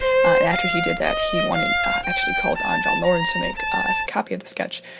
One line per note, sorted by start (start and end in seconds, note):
0.00 0.49 C5
0.49 1.00 F5
1.04 1.53 D#5
1.53 2.03 F5
2.03 2.54 G5
2.55 3.03 A5
3.03 3.54 A#5
3.56 4.07 A5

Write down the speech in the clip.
Uh, and after he did that, he wanted uh, actually called on John Laurens to make a copy of the sketch,